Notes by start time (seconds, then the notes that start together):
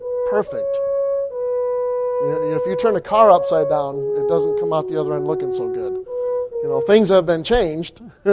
0.00 B4
0.45 C#5
1.30 B4
3.05 C#5
3.89 G#4
4.75 F#4
6.06 B4
6.51 A#4